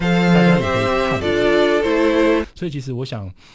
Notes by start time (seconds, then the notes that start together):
0.00 F3 A4 C5 F5
0.60 C4 G4 E5
1.20 D4 F4 A4 D5
1.82 A3 E4 C5